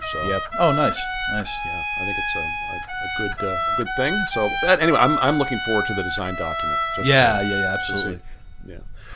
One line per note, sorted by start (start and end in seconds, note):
0.00 0.48 D#5
0.51 0.95 E5
0.95 1.42 F#5
1.44 2.87 G#5
2.87 3.35 F#5
3.37 3.84 E5
3.85 4.30 F#5
4.30 4.78 G5
4.80 5.26 E5
5.26 6.21 F#5
6.24 7.17 E5
7.17 8.12 F#5